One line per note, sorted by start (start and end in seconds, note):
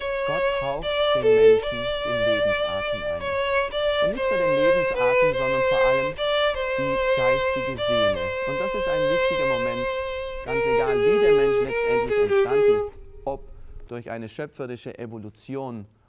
0.00 0.79 C#5
0.82 1.22 D5
1.22 1.62 A4
1.62 3.20 D5
3.20 3.70 C#5
3.71 4.12 D5
4.16 4.94 C5
4.94 5.32 B4
5.32 6.12 C5
6.17 6.54 D5
6.54 7.75 C5
7.77 8.14 D5
8.14 10.46 C5
10.46 10.86 A#4
10.86 11.67 G#4
11.67 12.08 A#4
12.08 12.28 G#4
12.28 12.48 G4
12.48 12.89 G#4